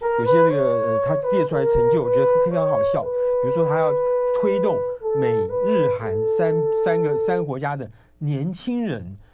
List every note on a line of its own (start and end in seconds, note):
0.01 0.25 A#4
0.25 0.49 B4
0.49 1.23 C#5
1.23 1.48 B4
1.51 2.01 A#4
2.01 2.50 B4
2.50 3.00 C#5
3.02 5.01 B4
5.01 5.49 A4
5.49 5.99 B4
6.01 7.49 A4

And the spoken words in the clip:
有些这个呃，他列出来成就，我觉得非常好笑。比如说，他要推动美日韩三三个三个国家的年轻人